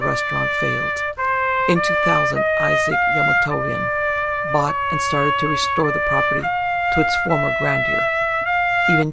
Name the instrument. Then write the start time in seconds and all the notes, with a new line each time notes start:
trumpet
0.00 D5
1.17 C5
1.75 D5
2.35 D#5
2.90 F5
3.50 D5
4.66 C#5
5.82 D5
6.42 F5
7.29 E5
8.45 F5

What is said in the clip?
restaurant failed. In 2000, Isaac Yomtovian bought and started to restore the property to its former grandeur, even